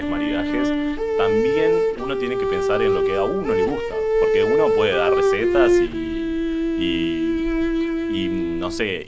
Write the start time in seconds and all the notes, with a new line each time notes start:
0.00 D4
0.97 A4
1.99 G4
3.45 A4
3.71 A#4
3.91 A4
4.90 G4
5.39 F4
5.92 E4